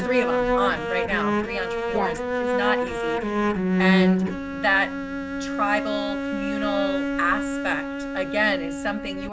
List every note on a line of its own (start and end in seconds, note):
0.00 0.71 B3
0.73 1.08 A#3
1.09 1.44 G#3
1.44 2.16 A#3
2.16 2.87 B3
2.87 3.21 A#3
3.21 3.55 G#3
3.55 4.26 F#3
4.30 9.29 C#4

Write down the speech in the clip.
three of them on right now three entrepreneurs yeah. it is not easy and that tribal communal aspect again is something you